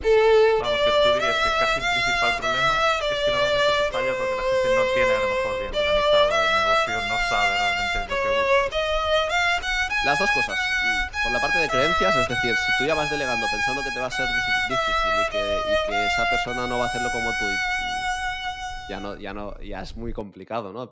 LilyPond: \new Staff \with { instrumentName = "violin" } { \time 4/4 \tempo 4 = 100 a'4 d''4 e''4 f''4 | e''4 d''4. c''4.~ | c''4. d''4 e''4 f''8~ | f''4. cis''4 dis''4 f''8 |
fis''8 gis''4 fis''4 gis''4 e''8~ | e''8 fis''4 gis''2 fis''8~ | fis''8 e''4 dis''4 f''4 fis''8~ | fis''1 | }